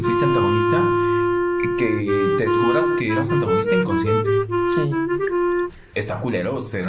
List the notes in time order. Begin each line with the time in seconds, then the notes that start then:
0.00 F4
2.04 G4
2.43 F4
3.05 E4
3.26 F4
3.45 A4
3.64 A#4
3.86 E4
4.04 A4
4.24 G4
4.48 F4
4.88 E4
5.07 F4
5.18 G4
5.28 F4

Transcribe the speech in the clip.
fuiste antagonista, que te descubras que eras antagonista inconsciente. Sí. Está culero ser